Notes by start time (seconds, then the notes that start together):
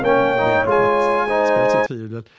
0.00 A#3 C#4 C#5 G5
0.36 D#4
0.65 G#3 F4 G#5
1.27 D#4 C5